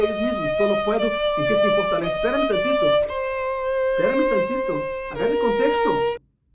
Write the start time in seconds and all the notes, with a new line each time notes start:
0.00 D#5
0.98 D5
2.03 D#5
2.52 D5
3.08 C5
5.14 A#4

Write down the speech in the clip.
eles mesmos. Todo puedo em que se fortalece. Espera-me tantito. Espera-me tantito. Agarre contexto.